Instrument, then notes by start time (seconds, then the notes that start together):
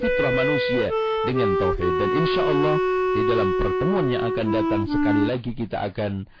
clarinet
0.00 B4
0.87 A4
1.32 G4
1.77 F#4
4.42 E4
4.86 D4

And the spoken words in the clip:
fitrah manusia dengan tauhid. Dan insya Allah di dalam pertemuan yang akan datang sekali lagi kita akan